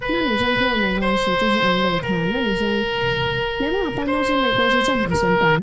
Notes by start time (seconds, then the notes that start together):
0.01 B4
1.01 C5
2.02 A#4
4.06 C5
5.10 A#4